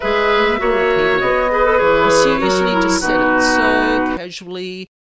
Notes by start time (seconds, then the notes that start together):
0.00 G#3 G#4 B4 E5
0.57 A#3 F#4 C#5
1.19 B3 D#5
1.50 G#4 B4
1.65 A4
1.77 E3 G#4 C#5
2.37 F#3 F#4 A#4
2.71 E4
3.00 B2 D#4 F#4 B4